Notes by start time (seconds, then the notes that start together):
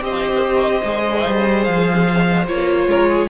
0.00 C4 G4 C5 D#5
0.83 G#3 G#4
1.26 G3
1.63 F3 F5
2.47 A#3 F4 C#5
2.86 G#3 A#4
3.07 G#4